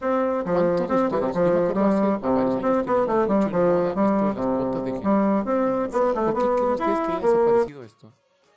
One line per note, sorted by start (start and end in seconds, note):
0.01 0.45 C4
0.45 0.88 F3
0.88 1.10 C4
1.10 1.20 E3
1.20 1.31 C3
1.34 1.74 F3
1.74 2.17 G3
2.21 2.61 C3
2.61 2.83 C4
2.86 3.06 B3
3.06 3.27 A3
3.27 3.49 G3
3.51 3.94 F3
3.94 4.35 G3
4.35 5.00 C3
5.03 5.44 G3
5.44 5.88 C4
5.92 6.14 B3
6.14 6.33 A3
6.33 6.77 B3
6.78 7.21 E4
7.21 7.65 A#3